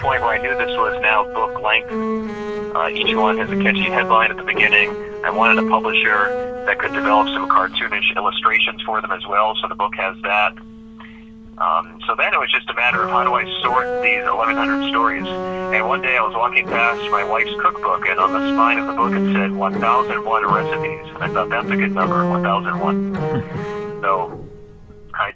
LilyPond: \new Staff \with { instrumentName = "double bass" } { \time 4/4 \tempo 4 = 79 b2~ b8 a8 gis4 | a8 g8 fis4 gis4 a4 | b4 cis'4 a2~ | a1~ |
a4 fis4 b4 cis'4 | fis2 gis2 | cis'4 g4 gis4 dis4 | gis8 g8 f4 g8 dis8 gis4 | }